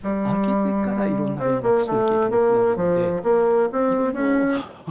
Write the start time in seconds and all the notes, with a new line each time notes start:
0.03 G3
1.38 C4
1.62 A#3
1.87 A3
2.30 A#3
2.76 F3
3.23 A#3
3.72 C4
4.13 C#4